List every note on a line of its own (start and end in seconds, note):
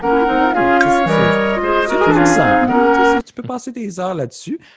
0.00 0.26 A#3
0.00 0.25 C#4
0.00 0.55 A#4
0.00 0.54 F#5
0.25 0.53 C4
0.25 0.52 D#4
0.53 1.07 C#4
0.53 1.05 F4
0.53 0.80 G#4
0.53 1.07 F5
0.80 1.60 C#5
1.05 1.60 G3
1.05 1.59 A#4
1.05 2.14 D#5
1.61 2.13 G#3
1.61 1.87 G#4
1.61 1.88 C5
1.87 2.12 F#4
1.87 2.14 A#4
2.12 2.40 C#4
2.12 2.38 F4
2.12 2.67 G#4
2.12 2.66 F5
2.38 2.68 C4
2.38 2.65 D#4
2.66 3.21 A#3
2.66 3.21 C#4
2.66 3.21 A#4
2.66 3.19 F#5